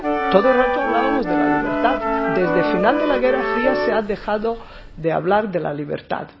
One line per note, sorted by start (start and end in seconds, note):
0.00 0.19 D4
0.00 0.40 A4
0.00 0.79 D5
0.00 0.40 F#5
0.19 0.39 C#4
0.40 0.81 B3
0.40 0.80 B4
0.40 1.22 G5
0.79 1.21 A3
0.79 1.24 E4
0.79 1.19 C#5
1.21 1.61 D4
1.21 2.01 D4
1.21 1.64 A4
1.21 1.64 F#5
1.61 2.01 G#3
1.61 2.00 B4
1.61 2.41 E5
2.00 2.42 A3
2.00 2.41 C#4
2.00 2.20 A4
2.23 2.39 G4
2.39 2.62 B3
2.39 2.81 D4
2.39 2.79 F#4
2.39 3.21 D5
2.62 2.80 A3
2.80 3.20 G#3
2.80 3.03 E4
2.80 3.22 B4
3.03 3.21 F#4
3.21 3.61 A3
3.21 3.61 G4
3.21 4.04 A4
3.21 3.62 C#5
3.61 4.01 D3
3.61 4.01 F#4
3.61 4.02 D5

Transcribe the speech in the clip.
todo el rato hablábamos de la libertad. Desde el final de la Guerra Fría se ha dejado de hablar de la libertad.